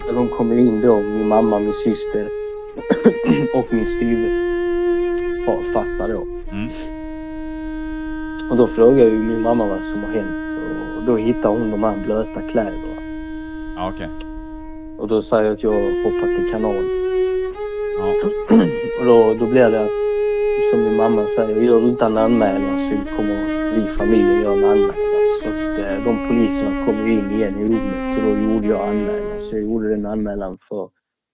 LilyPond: \new Staff \with { instrumentName = "viola" } { \time 4/4 \tempo 4 = 65 gis'2. ais'4 | f'2. dis'4~ | dis'1~ | dis'1~ |
dis'4 f'4 fis'4 gis'4 | ais'4 gis'2. | cis'4 dis'4 f'8 g'8 gis'8 dis'8 | cis'2 c'4 gis4 | }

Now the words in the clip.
Så de kom in då, min mamma, min syster och min styvfarsa då. Mm. Och då frågade ju min mamma vad som har hänt och då hittade hon de här blöta kläderna. Ja, okay. Och då säger jag att jag hoppat i kanalen. Ja. Och då, då blir det att, som min mamma säger, gör du inte en anmälan så kommer vi familjen göra en anmälan. Så att eh, de poliserna kom ju in igen i rummet och då gjorde jag anmälan. Så jag gjorde den anmälan för,